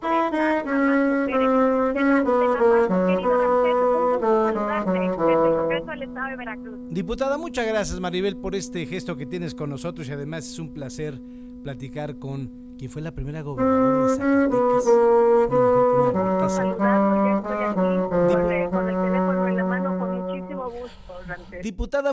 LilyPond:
\new Staff \with { instrumentName = "bassoon" } { \time 4/4 \tempo 4 = 93 e'8 dis'8 cis'4 c'4 cis'8 b8 | ais8 fis8 b4. a8 gis8 fis8 | e4 b2.~ | b1~ |
b1~ | b4 c'4 cis'8 b8 ais4 | b4 fis4 g4 gis8 fis8 | f4 fis2. | }